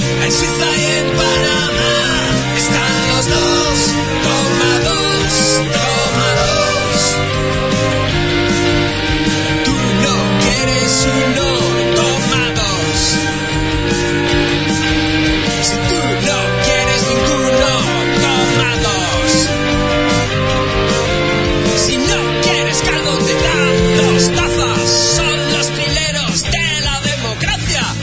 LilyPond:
<<
  \new Staff \with { instrumentName = "violin" } { \time 4/4 \tempo 4 = 74 ais'4 c''4 d''8 dis''8 f''4 | ais''4 gis''4 g''4 f''4 | g''8 f''8 dis''4 f''4 g''4 | dis''4 f''4 d''4 g''4~ |
g''4 gis''4 g''4 f''4 | g''4 dis''4 f''4 g''4~ | g''8 f''8 dis''4 f''8 dis''8 d''4 | c''2 d''2 | }
  \new Staff \with { instrumentName = "violin" } { \time 4/4 f'2. ais'4~ | ais'2~ ais'8 c''8 d''4~ | d''4 c''4 ais'2~ | ais'4 c''4 ais'2~ |
ais'1 | d''4 c''4 ais'4. c''8 | d''4 c''2 ais'4~ | ais'4 a'4 ais'2 | }
  \new Staff \with { instrumentName = "viola" } { \time 4/4 d'4 c'4 ais8 c'8 d'8 dis'8 | f'8 d'8 dis'8 f'8 g'8 gis'8 ais'8 gis'8 | g'2 f'4 dis'4~ | dis'8 d'8 c'4 f'4 dis'4~ |
dis'4 f'4 dis'4 d'4 | g'2 f'4 dis'4 | d'4 g'4 f'2 | g'4 f'2. | }
  \new Staff \with { instrumentName = "cello" } { \time 4/4 ais4 a4 ais4. c'8 | d'8 ais8 c'8 d'8 dis'4 ais4 | b4 c'4 d'4 dis'4 | g4 a4 ais4 dis4 |
dis'4 d'4 dis'4 ais4 | b4 c'4 d'4 dis'4 | b4 c'8 ais8 a4 ais4 | dis4 f4 ais2 | }
>>